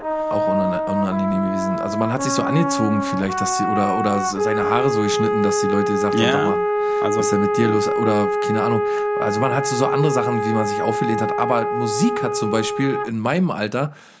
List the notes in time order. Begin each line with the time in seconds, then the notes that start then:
0.00 D#4
1.09 E4
2.16 C#4
3.25 F#4
4.36 G#4